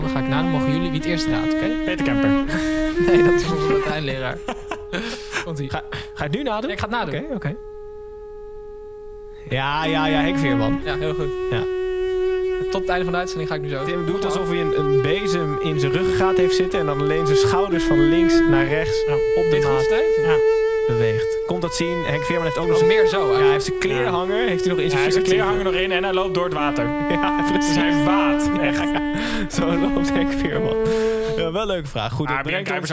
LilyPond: \new Staff \with { instrumentName = "viola" } { \time 4/4 \tempo 4 = 61 c'4 dis'4 cis'8 dis'8 f'8 g'8 | gis'1~ | gis'2 cis'4 fis'4~ | fis'2 g'2 |
fis'4 g'4 e'4 a'4~ | a'2 b'4 a'8 g'8 | fis'2. d'4~ | d'2 cis'4 a4 | }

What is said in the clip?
Dan ga ik nadoen. Mogen jullie wie het eerst raadt, oké? Peter Kemper. Nee, dat is onze Latijnleraar. Ga, ga je het nu nadoen? Nee, ik ga het nadoen. Oké, oké. Ja, ja, ja, Henk Veerman. Ja, heel goed. Ja. Tot het einde van de uitzending ga ik nu zo. Tim doet alsof hij een, een bezem in zijn ruggengraat heeft zitten... en dan alleen zijn schouders van links naar rechts op de Dit goed maat? Ja. beweegt. Komt dat zien? Henk Veerman heeft ook nog Ook zijn... meer zo Ja, hij eigenlijk. heeft zijn kleerhanger heeft hij nog in Ja, zijn hij heeft zijn kleerhanger nog in en hij loopt door het water. Ja, precies. Dus hij vaat. Echt. Zo loopt Henk Veerman. Ja, wel een leuke vraag. Goed, Maar Kuipers ons...